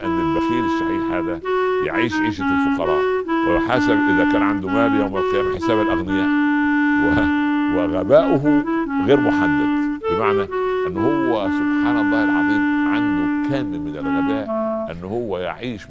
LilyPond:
\new Staff \with { instrumentName = "clarinet" } { \time 4/4 \tempo 4 = 129 e'2. fis'4 | e'8 dis'8 cis'4 fis'4 e'4 | d'2 cis'4 fis'4 | e'4 d'2.~ |
d'4. cis'8 d'8 e'8 cis'8 d'8~ | d'4. a'8 g'8 fis'4 e'8~ | e'8 d'2.~ d'8~ | d'2 cis'4 a4 | }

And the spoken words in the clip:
أن البخيل الشحيح هذا يعيش عيشة الفقراء. ويحاسب إذا كان عنده مال يوم القيامة حساب الأغنياء. وغباؤه غير محدد. بمعنى انه هو سبحان الله العظيم عنده كم من الغباء أنه هو يعيش